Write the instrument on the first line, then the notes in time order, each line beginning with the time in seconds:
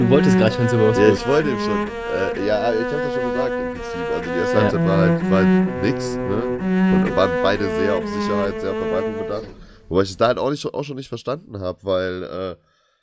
cello
0.00 F#3
0.48 B3
1.17 A#3
1.42 G#3
1.87 A#3
2.38 B3
3.76 A#3
4.25 B3
4.73 E3
5.21 F#3
5.66 B2
6.59 F#3
7.08 B3
7.57 A3
8.01 G#3
8.48 A3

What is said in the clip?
Du wolltest gerade schon zu Wolfsburg. Ja, ich wollte eben schon. Äh, ja, ich hab's ja schon gesagt im Prinzip. Also die erste Ja. Halbzeit war halt, war halt nix, ne? Von, waren beide sehr auf Sicherheit, sehr auf Verwaltung bedacht. Wobei ich es da halt auch, nicht, auch schon nicht verstanden habe, weil äh,